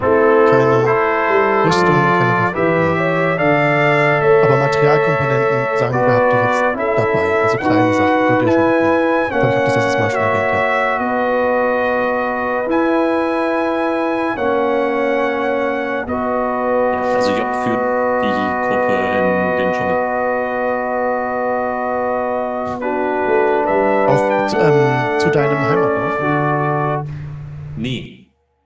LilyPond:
<<
  \new Staff \with { instrumentName = "trumpet" } { \time 4/4 \tempo 4 = 71 a'4 c''4 d''4 e''4 | f''4 e''2 d''4 | e''4 fis''4 gis''4 fis''4 | e''4 dis''2 gis''4~ |
gis''4 fis''2 dis''4~ | dis''1~ | dis''2. b'4 | e''8 fis''16 g''16 fis''4 e''8 d''4. | }
  \new Staff \with { instrumentName = "horn" } { \time 4/4 e'4 a'2 b'8 cis''8 | d''4 cis''2 b'4 | a'4 b'2 cis''4~ | cis''4 b'2.~ |
b'4 cis''2 b'4~ | b'1~ | b'2. fis'4 | b'4 a'2. | }
  \new Staff \with { instrumentName = "trombone" } { \time 4/4 c'4 e'4 f'4 g'4 | a'2. fis'4 | e'4 fis'4 e'4 cis'4 | fis'2. e'4~ |
e'4 cis'2 fis'4~ | fis'1~ | fis'2. d'4~ | d'2 cis'4 fis'4 | }
  \new Staff \with { instrumentName = "tuba" } { \time 4/4 a4. g8 f4 e4 | d4 a2 b4 | cis'4 dis'4 e'4 ais4~ | ais4 b2 e'4~ |
e'4 ais2 b4~ | b1~ | b2.~ b8 a8 | g4 a2 d4 | }
>>